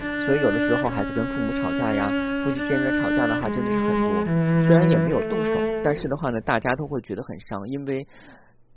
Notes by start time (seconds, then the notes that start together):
0.00 D4
0.88 C#4
2.57 D4
3.44 G#3
4.26 E3
5.11 A3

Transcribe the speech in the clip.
所以有的时候孩子跟父母吵架呀，夫妻之间的吵架的话真的是很多。虽然也没有动手，但是的话呢，大家都会觉得很伤，因为